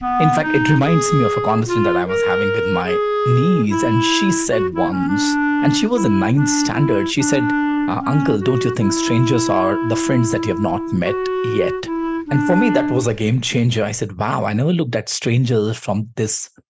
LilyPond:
\new Staff \with { instrumentName = "clarinet" } { \time 4/4 \tempo 4 = 147 b4 dis'4 gis'2 | f'4 ais'2 gis'4~ | gis'4 e'2 fis'8 e'8 | cis'8 d'2 e'4 d'8~ |
d'8 e'4 d'2 cis'8~ | cis'8 fis'4 e'2~ e'8~ | e'2. fis'4~ | fis'4 e'4 d'2 | }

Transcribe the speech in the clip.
In fact, it reminds me of a conversation that I was having with my niece, and she said once, and she was a ninth standard, she said, uh, Uncle, don't you think strangers are the friends that you have not met yet? And for me, that was a game changer. I said, Wow, I never looked at strangers from this